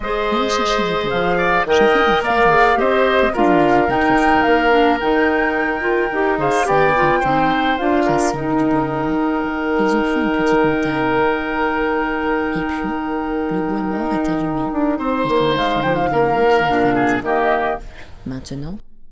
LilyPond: <<
  \new Staff \with { instrumentName = "flute" } { \time 4/4 \tempo 4 = 108 dis''2 f''4 g''4 | f''4 dis''4 f''4 g''4 | f''4 g''2~ g''8 f''8 | g''2 f''4 g''4~ |
g''1~ | g''1~ | g''1 | f''8 g''16 f''2~ f''16 dis''4 | }
  \new Staff \with { instrumentName = "oboe" } { \time 4/4 c''2~ c''8 d''8 dis''4 | d''4 c''4 ais'2~ | ais'2.~ ais'8 c''8 | d''4 c''4. ais'4.~ |
ais'1~ | ais'1~ | ais'2. c''4~ | c''4 ais'4. gis'8 g'4 | }
  \new Staff \with { instrumentName = "clarinet" } { \time 4/4 gis'2. ais'4~ | ais'8 gis'8 g'4 f'4 dis'4~ | dis'8 d'8 dis'4. f'8 g'8 gis'8 | g'8 f'8 dis'4 f'4 dis'4~ |
dis'1~ | dis'1~ | dis'1~ | dis'2 d'4 ais4 | }
  \new Staff \with { instrumentName = "bassoon" } { \time 4/4 gis2 f4 dis4 | ais4 c'4 d'4 dis'4 | ais4 dis2 dis'4 | b4 c'4 d'4 dis'4~ |
dis'4 dis2.~ | dis1~ | dis4 dis'4. d'8 c'8 ais8 | gis8 f8 ais4 ais,4 dis4 | }
>>